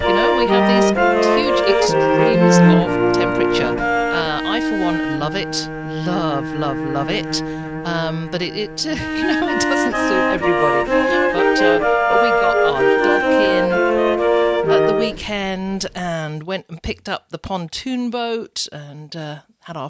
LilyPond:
<<
  \new Staff \with { instrumentName = "clarinet" } { \time 4/4 \tempo 4 = 127 d''4 dis''4 f''8 dis''8 d''4 | c''2 ais'2 | f''4 g''2.~ | g''1~ |
g''2.~ g''8 gis''8 | ais''4 gis''4 ais''4 gis''4 | g''4 f''2 g''4~ | g''4 f''8 dis''8 d''4 dis''4 | }
  \new Staff \with { instrumentName = "saxophone" } { \time 4/4 ais'2 c''4. ais'8~ | ais'4 a'4 f'2 | ais'1~ | ais'1~ |
ais'1~ | ais'4 dis''4 d''4 c''4 | ais'8 c''8 d''2 ais'4 | c''2 ais'2 | }
  \new Staff \with { instrumentName = "saxophone" } { \time 4/4 f'4 g'4 f'4. g'16 gis'16 | g'4 f'8 dis'8 d'2~ | d'4 dis'2.~ | dis'1~ |
dis'1 | f'4 dis'4 f'4 dis'8 f'8 | g'8 gis'8 ais'4. gis'8 g'8 f'8 | dis'4 f'2 g'4 | }
  \new Staff \with { instrumentName = "cello" } { \time 4/4 ais4 g4 a4 ais4 | dis4 f4 ais,2 | ais4 dis'2 dis4~ | dis1~ |
dis2. dis'4 | d'4 c'4 ais4 c'8 d'8 | dis'4 ais2 dis'8 d'8 | c'8 ais8 a4 ais4 dis4 | }
>>